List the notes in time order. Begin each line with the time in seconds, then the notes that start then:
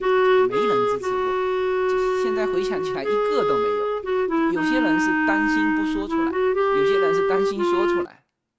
0.00 F#4
0.48 G#4
1.00 F#4
3.01 G#4
4.03 F#4
4.27 E4
4.53 D#4
6.07 E4
6.30 F#4
6.54 G4
7.55 F4